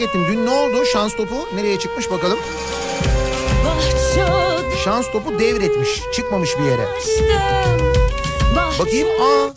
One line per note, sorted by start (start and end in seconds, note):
0.00 0.33 C#5
0.33 1.04 B4
1.04 3.12 A#4
3.12 5.24 C5
5.27 5.98 G#4
5.99 7.05 B4
7.05 7.39 A4
7.39 8.10 B4
8.10 8.80 C#5
8.84 9.49 A4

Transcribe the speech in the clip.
ettim. Dün ne oldu? Şans topu nereye çıkmış bakalım. Şans topu devretmiş. Çıkmamış bir yere. Bakayım. Aa